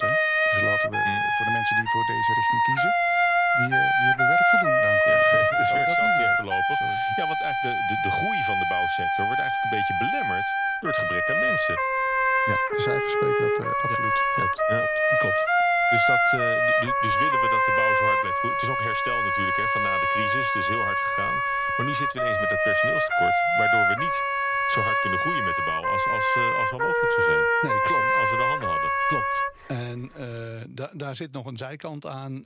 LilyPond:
\new Staff \with { instrumentName = "trumpet" } { \time 4/4 \tempo 4 = 65 dis''4 gis''4 ais''4 f''4 | g''8 f''8 dis''4 f''4 g''4~ | g''2.~ g''8. dis''16~ | dis''8. c''4 gis'4 cis''4 dis''16~ |
dis''8. f''4 dis''8 cis''8 c''4 cis''16~ | cis''1 | dis''4 f''4 cis''2 | c''4 ais'4 c''4 cis''4 | }